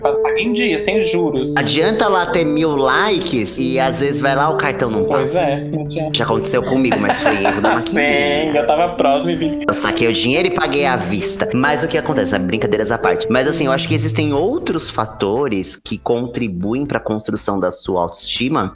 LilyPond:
\new Staff \with { instrumentName = "tuba" } { \time 4/4 \tempo 4 = 134 a4 gis4 a4 d4 | a4 b4 a8 g8 fis4 | e4 d4 g4 a4 | d2 g4 c'4 |
d'4 e'4 f'4 ais4 | c'4 d'4 e'4 f'4 | f4 g8 a8 b4 c'4 | gis4 a4 e4 a,4 | }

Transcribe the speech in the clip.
Paga em dia, sem juros. Adianta lá ter mil likes e às vezes vai lá o cartão não Pois passa. é, não adianta. Já aconteceu comigo, mas foi erro da Eu tava próximo e vi. Eu saquei o dinheiro e paguei à vista. Mas o que acontece? né? Brincadeiras à parte. Mas assim, eu acho que existem outros fatores que contribuem pra construção da sua autoestima